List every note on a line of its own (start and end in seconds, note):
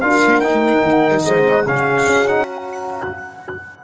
0.00 0.41 D4
0.00 0.43 F4
0.00 1.25 A#4
0.00 0.40 F5
0.40 0.82 D#4
0.40 1.65 D#4
0.40 1.22 G5
0.82 1.23 D#3
1.24 1.65 G#3
1.24 1.64 C5
1.24 1.65 D#5
1.64 2.06 C#3
1.64 2.27 C#4
1.64 2.44 G#4
1.64 2.27 F5
2.06 2.44 C#4
2.27 2.44 D#4
2.27 2.44 F#5